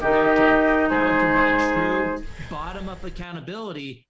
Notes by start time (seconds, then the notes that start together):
0.00 D#3 D#4 G4 D#5
0.89 G#3 G#4 C5